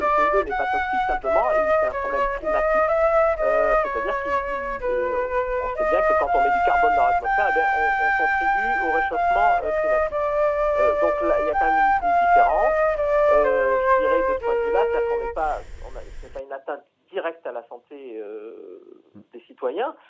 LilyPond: \new Staff \with { instrumentName = "flute" } { \time 4/4 \tempo 4 = 125 d''4 fis''4. e''8 dis''4 | cis''4 dis''4 e''4 dis''4 | cis''2 b'2 | dis''4 f''2 g''4~ |
g''2. f''4 | dis''4 d''2. | g''4 f''4 dis''4 d''4 | c''2 ais'2 | }